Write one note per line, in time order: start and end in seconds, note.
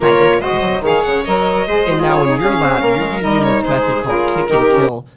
0.00 0.40 A#3
0.00 0.40 F4
0.00 0.40 A#4
0.00 0.41 C#5
0.40 0.61 G#3
0.40 0.82 F#4
0.40 0.82 C5
0.40 0.82 D#5
0.61 0.81 F#3
0.81 1.02 D#3
0.81 1.25 G#4
0.81 1.68 C#5
0.81 1.03 F5
1.03 1.26 C#3
1.03 1.23 F#5
1.24 1.67 F#3
1.24 1.67 A#4
1.24 2.07 D#5
1.67 2.06 G#3
1.67 1.87 G#4
1.67 1.99 C5
1.89 1.96 F#4
1.96 2.27 F4
1.96 2.80 G#4
2.06 2.37 C#3
2.06 2.39 C#5
2.27 2.37 D#4
2.39 3.20 C#4
2.39 2.61 C#4
2.39 3.22 F5
2.61 2.81 C4
2.80 2.99 A#3
2.80 3.64 A#4
2.99 3.20 G#3
3.20 3.62 G3
3.20 4.03 D#4
3.20 3.43 D#5
3.43 3.63 C#5
3.62 4.04 G#3
3.62 4.48 G#4
3.62 4.04 C5
4.05 4.47 C#3
4.05 4.48 F4
4.05 4.89 A#4
4.48 4.89 D#3
4.48 4.69 D#4
4.48 4.89 G4
4.69 4.89 C#4